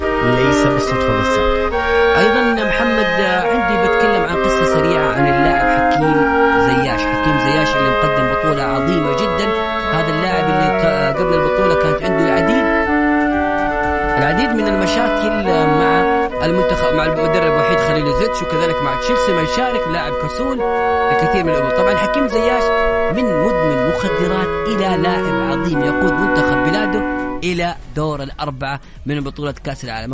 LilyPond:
<<
  \new Staff \with { instrumentName = "flute" } { \time 4/4 \tempo 4 = 70 dis''2 g''4 gis''4 | f''4 dis''4 f''4 g''4 | gis''4 dis''4 e''2 | fis''8 e''8 d''4 e''4 fis''4~ |
fis''4 e''4 fis''4 dis''4 | e''4 dis''2. | fis''4 dis''4 e''4 dis''4 | cis''2 b'2 | }
  \new Staff \with { instrumentName = "oboe" } { \time 4/4 ais'4 c''4 cis''4 dis''4 | cis''4 c''8 ais'8 gis'4 ais'4 | c''2 cis''2~ | cis''4 b'4 a'4. g'8 |
a'4 b'4 cis''4 b'4 | cis''4 b'2. | cis''4 b'4 cis''4 b'4~ | b'4 ais'4 fis'2 | }
  \new Staff \with { instrumentName = "clarinet" } { \time 4/4 g'4. gis'8 ais'4 c''4 | ais'8 gis'8 g'4 f'8 dis'8 cis'4 | dis'4 gis'2 a'4 | ais'4 fis'8 g'8 fis'8 e'8 d'4~ |
d'2 cis'4 fis'4~ | fis'1~ | fis'1 | gis'4 fis'8 e'8 d'2 | }
  \new Staff \with { instrumentName = "bassoon" } { \time 4/4 dis'8 d'8 c'4 ais4 gis4 | ais4 c'4 cis'8 c'8 ais4 | gis2 cis'8 b8 a8 gis8 | fis4 b4 cis'4 d'4~ |
d'4 gis4 ais4 b4 | ais4 b2. | ais4 b4 ais4 b4 | e4 fis4 b,2 | }
>>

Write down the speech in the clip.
ليس بالصدفة بس. أيضا محمد عندي بتكلم عن قصة سريعة عن اللاعب حكيم زياش. حكيم زياش اللي مقدم بطولة عظيمة جدا. هذا اللاعب اللي قبل البطولة كانت عنده العديد العديد من المشاكل مع المنتخب مع المدرب وحيد خليلوزيتش وكذلك مع تشيلسي ما يشارك لاعب كسول الكثير من الأمور. طبعا حكيم زياش من مدمن مخدرات إلى لاعب عظيم يقود منتخب بلاده إلى دور الأربعة من بطولة كأس العالم.